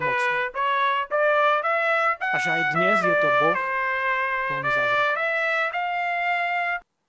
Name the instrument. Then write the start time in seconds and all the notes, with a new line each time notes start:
trumpet
0.00 B4
0.54 C#5
1.11 D5
1.62 E5
2.20 F#5
2.74 E5
3.01 D5
3.54 C5
4.63 D5
5.16 E5
5.72 F5